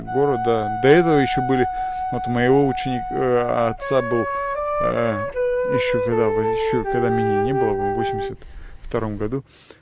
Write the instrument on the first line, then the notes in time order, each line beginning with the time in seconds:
flute
0.00 F#5
3.79 C#5
4.55 D5
4.93 C#5
5.33 B4
6.10 A4
6.84 G4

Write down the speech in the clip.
город, да. До этого еще были, вот моего ученика, э, отца был э, еще когда, еще когда меня не было, в 82 году,